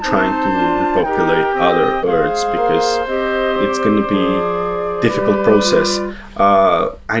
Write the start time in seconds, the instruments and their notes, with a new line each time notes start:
0.00 bassoon C4, clarinet D#4, oboe C5, flute A5
0.51 bassoon D4, clarinet F4
1.02 bassoon D#4, clarinet G4, oboe A#4, flute G5
1.53 bassoon C4, oboe D#5
2.02 bassoon G#3, clarinet G#4, oboe C5, flute F5
2.56 bassoon A#3
3.06 bassoon C4, clarinet G4, flute D#5
3.57 flute D5
4.09 bassoon F3, clarinet G#4
5.08 bassoon G3, clarinet G4, oboe B4
5.62 clarinet F4